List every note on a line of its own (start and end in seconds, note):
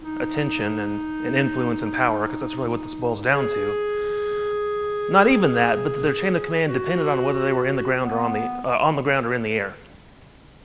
0.00 3.30 D#4
3.30 6.63 G#4
6.65 7.98 F#4
7.98 8.64 B3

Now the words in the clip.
attention and, and influence and power, because that's really what this boils down to. Not even that, but that their chain of command depended on whether they were in the ground or on the, uh, on the ground or in the air.